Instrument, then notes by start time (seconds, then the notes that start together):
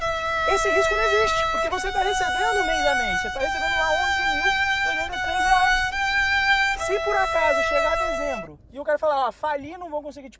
violin
0.00 E5
1.71 F#5
3.39 G5
5.12 F#5
5.91 G5
6.79 E5